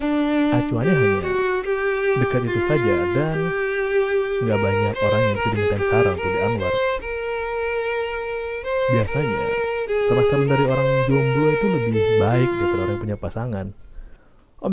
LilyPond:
\new Staff \with { instrumentName = "violin" } { \time 4/4 \tempo 4 = 146 d'2 g'4 fis'4 | g'2 f'2 | g'2. ais'4 | c''4 ais'8 gis'8 g'4 ais'4 |
c''4 ais'2.~ | ais'4 c''4 ais'2 | gis'4. ais'8 c''4 ais'4~ | ais'4 a'4 f'2 | }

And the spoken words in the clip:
acuannya hanya dekat itu saja dan nggak banyak orang yang bisa dimintain saran untuk di Anwar. Biasanya saran-saran dari orang jomblo itu lebih baik daripada orang yang punya pasangan. Om